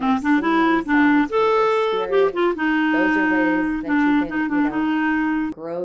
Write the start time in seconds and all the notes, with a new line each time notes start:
0.00 C4
0.22 D4
0.41 E4
0.85 D4
1.29 A4
2.09 G4
2.33 F4
2.55 D#4
3.84 D4
4.27 D#4
4.48 D4
4.69 D#4